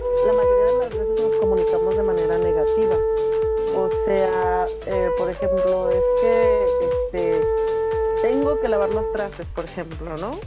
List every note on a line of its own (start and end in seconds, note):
0.00 0.89 B4
0.91 4.89 A4
4.89 5.33 B4
5.36 5.81 C#5
5.81 7.13 B4
7.13 9.36 A4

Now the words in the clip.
la mayoría de las veces nos comunicamos de manera negativa. O sea, eh, por ejemplo, es que este, tengo que lavar los trastes, por ejemplo, ¿no?